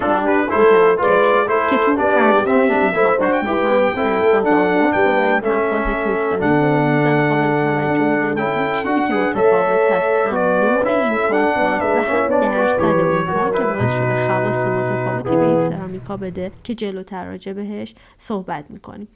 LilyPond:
<<
  \new Staff \with { instrumentName = "trumpet" } { \time 4/4 \tempo 4 = 122 a'8 b'8 c''4 d''4 c''4 | d''4 e''4. c''16 g''4~ g''16~ | g''4 fis''4 g''4 e''4~ | e''4 fis''2.~ |
fis''4 g''4 fis''4 e''4~ | e''4 d''4 e''4 fis''4 | e''4 d''4 cis''4. b'8~ | b'2. gis'4 | }
  \new Staff \with { instrumentName = "horn" } { \time 4/4 f'8 g'8 a'4 b'4 a'4 | g'2 c''4 b'4 | a'2 b'4 a'4~ | a'1~ |
a'2~ a'8 b'8 cis''4~ | cis''4 b'4. a'4 d''8 | b'8 cis''4 b'4. ais'4 | fis'2. e'4 | }
  \new Staff \with { instrumentName = "trombone" } { \time 4/4 d'4 e'4 f'4 e'4 | d'4 c'8 d'8 e'8 fis'8 g'4 | e'4 d'2 cis'4~ | cis'4 d'2.~ |
d'4 e'4 fis'8 gis'8 a'4~ | a'4 fis'4 e'4 d'4~ | d'8 cis'8 d'8 fis'8 g'4 fis'8 e'8 | dis'2. b4 | }
  \new Staff \with { instrumentName = "tuba" } { \time 4/4 d'4 a4 gis4 a4 | b4 c'4 a8 d'8 e'8 b8 | c'8 a8 d'4 g4 a4~ | a4 d2. |
d'4 cis'4 d'4 a4~ | a4 b4 cis'4 d'8 b8 | gis8 ais8 b4 e4 fis4 | b,2. e4 | }
>>